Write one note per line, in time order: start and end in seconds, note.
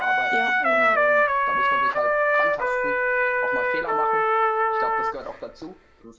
0.00 0.64 F#5
0.64 0.96 E5
0.96 1.27 D5
1.27 1.91 C#5
1.94 2.58 D5
2.60 3.87 B4
3.87 5.16 A4